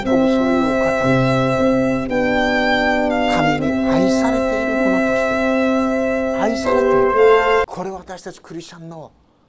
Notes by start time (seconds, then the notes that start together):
0.00 C4 G4 E5
1.03 C3
1.58 C4
2.08 B3 D4 G5
3.10 F5
3.58 C4 E5
6.64 B3 G4 C5
7.13 A3 A4 F5